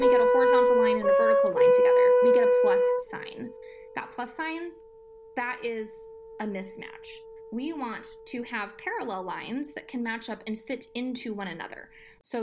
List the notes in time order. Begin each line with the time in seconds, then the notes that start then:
0.00 B4
1.01 C#5
1.55 B4
3.06 A4